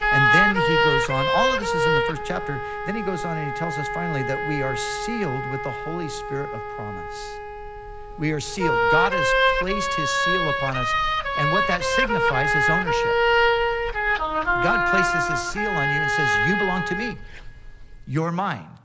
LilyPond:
\new Staff \with { instrumentName = "oboe" } { \time 4/4 \tempo 4 = 112 gis'4 ais'4 c''4 ais'4 | gis'1~ | gis'1~ | gis'1 |
ais'4 c''4 cis''2 | dis''4 cis''4 c''8 ais'8 gis'4 | ais'2 gis'8 dis'8 f'4~ | f'4 gis'2. | }